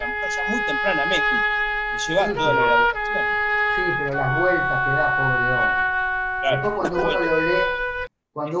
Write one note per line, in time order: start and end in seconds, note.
0.00 2.34 G#4
2.35 2.94 A#4
2.94 4.11 G#4
4.11 6.91 F#4
6.94 8.07 B4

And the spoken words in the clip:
la mujer ya muy tempranamente le lleva toda la elaboración. Sí, pero las vueltas que da pobre hombre. Después cuando uno lo lee, cuando